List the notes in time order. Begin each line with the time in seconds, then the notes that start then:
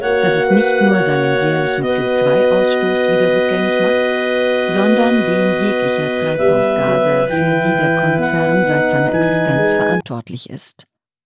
0.00 A#3 F#4 C#5 F#5
0.46 B4
0.91 C#5
1.82 B3 B4 D#5
6.37 G3 B3 E5
6.85 F#3
7.28 E3 E4 G5
8.17 B3 F#5
8.61 D#4
9.11 E3 G#5
9.55 G#3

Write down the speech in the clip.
dass es nicht nur seinen jährlichen CO2-Ausstoß wieder rückgängig macht, sondern den jeglicher Treibhausgase, für die der Konzern seit seiner Existenz verantwortlich ist.